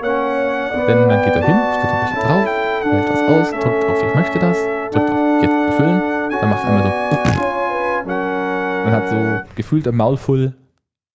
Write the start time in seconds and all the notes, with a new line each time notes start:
0.00 A#3 C#4 C#5 F#5
0.70 B3 D5
1.09 G5
1.41 F#4 A5
2.12 C#4 E4 A4
2.46 G5
2.81 D4 F#5
3.51 A3 C#4 E5
4.91 D4 F#5
6.29 C#4 F#4 G#5
6.63 B3 D5
7.35 C#4 F4 C#5
7.69 B4
8.04 F#3 C#4 A#4 F#5